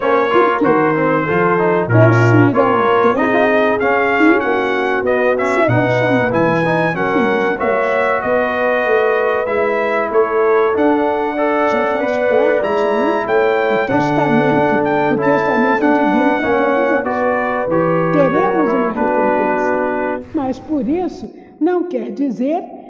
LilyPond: <<
  \new Staff \with { instrumentName = "trumpet" } { \time 4/4 \tempo 4 = 95 cis''4 c''2 ais'4 | cis''4 dis''4 f''4 fis''4 | dis''8 e''8 fis''4 gis''4 fis''4 | e''4 dis''2 e''4 |
cis''4 fis''2. | ais''4 g''4 fis''4. g''8 | a''4 fis''2 d''4 | cis''2 b'2 | }
  \new Staff \with { instrumentName = "horn" } { \time 4/4 c''8 ais'4. a'4 f'4 | ais'4 gis'2 fis'4~ | fis'4 b'2 ais'4 | cis''4 b'2. |
a'2 d''2~ | d''4 cis''4 a'2~ | a'4. b'8 cis''4 b'4~ | b'4 ais'4 fis'2 | }
  \new Staff \with { instrumentName = "trombone" } { \time 4/4 cis'8 f'8 fis'8 c'8 f'8 dis'8 cis'4 | f'4 dis'4 cis'2 | b8 cis'8 dis'4 e'8 dis'8 cis'4 | fis'2. e'4~ |
e'4 d'4 a'4 b'4 | e'2 d'2 | e'4 d'4 cis'4 fis'4 | g'4 fis'8 e'8 d'2 | }
  \new Staff \with { instrumentName = "tuba" } { \time 4/4 ais4 dis4 f4 ais,4 | ais4 c'4 cis'4 ais4 | b4 b,4 e4 fis4 | ais4 b4 a4 gis4 |
a4 d'4. cis'8 b8 a8 | gis4 a4 d4 d'4 | cis'4 d'4 ais4 b4 | e4 fis4 b2 | }
>>